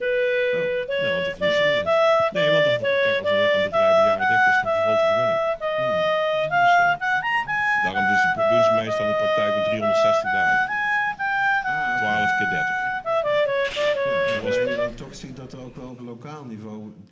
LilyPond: \new Staff \with { instrumentName = "clarinet" } { \time 4/4 \tempo 4 = 129 b'2 cis''4 d''4 | e''4 d''4 cis''4 d''4 | e''4 fis''4 e''2 | dis''2 f''4 fis''8 ais''8 |
gis''4 fis''4 e''4 dis''4~ | dis''4 e''4 fis''4 gis''4 | g''4 fis''2. | e''8 d''8 cis''8 d''8 cis''4 b'8 cis''16 d''16 | }